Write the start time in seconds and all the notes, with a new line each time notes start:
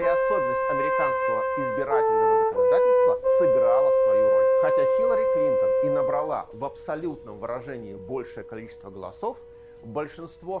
0.00 C5
1.89 A4
2.54 B4
3.22 C5
6.38 A#4